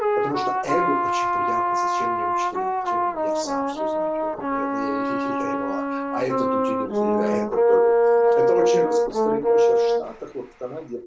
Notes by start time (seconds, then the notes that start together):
0.00 G#4
0.34 F#4
0.68 F4
2.53 F#4
2.85 F4
3.15 D#4
3.45 C#4
3.75 D#4
4.40 C#4
6.27 C4
6.89 G#3
7.54 A#3
9.10 A3
9.41 A#3